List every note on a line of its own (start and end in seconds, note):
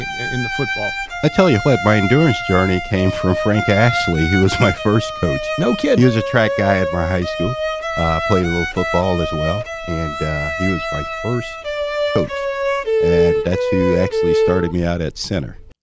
0.00 1.07 G5
1.09 2.93 F5
2.95 3.53 D#5
3.53 4.14 F5
4.14 4.44 F#5
4.47 4.76 F5
4.76 5.98 D#5
6.00 7.21 C#5
7.21 7.81 D#5
7.81 8.42 E5
8.42 8.73 F#5
8.76 9.02 E5
9.02 9.63 D#5
9.65 11.64 E5
11.64 12.25 D5
12.28 12.85 C#5
12.85 13.46 A4
13.50 14.10 B4
14.10 14.71 A4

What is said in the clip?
in the football? I tell you what, my endurance journey came from Frank Ashley, who was my first coach. No kidding. He was a track guy at my high school. Uh, played a little football as well, and uh, he was my first coach, and that's who actually started me out at center.